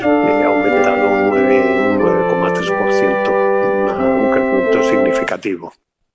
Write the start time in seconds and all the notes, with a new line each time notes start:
0.00 D4 A4 D5 F5
0.65 B3 G4
1.30 C4 C5 E5
1.97 F3 A4 D5
2.63 G3 G4 B4
3.95 C4 C5 E5
4.62 A3 C4